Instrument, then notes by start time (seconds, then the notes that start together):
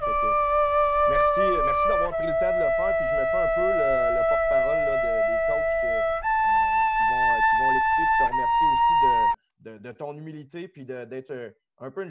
flute
0.00 D5
2.10 E5
6.22 A5
8.30 A#5